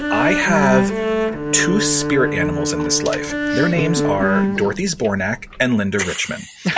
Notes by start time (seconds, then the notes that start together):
0.00 D4
0.45 G3
0.89 A3
1.33 D3
3.29 D4
3.73 D3
4.19 G3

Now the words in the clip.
I have two spirit animals in this life. Their names are Dorothy Zbornak and Linda Richman.